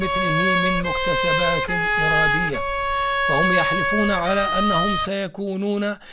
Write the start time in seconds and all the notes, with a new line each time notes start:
0.00 C#5
0.83 C5
1.67 G#4
2.52 C#5
4.25 D#5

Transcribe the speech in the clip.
مثله من مكتسبات إرادية. فهم يحلفون على أنهم سيكونون